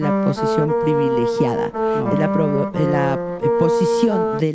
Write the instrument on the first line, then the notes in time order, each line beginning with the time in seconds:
bassoon
0.00 G3
0.35 A3
0.66 A#3
1.73 A3
2.03 G3
2.73 F3
3.40 A#3
4.08 A3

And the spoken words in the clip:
la posición privilegiada, Ah. es la, pro- eh, la eh, posición de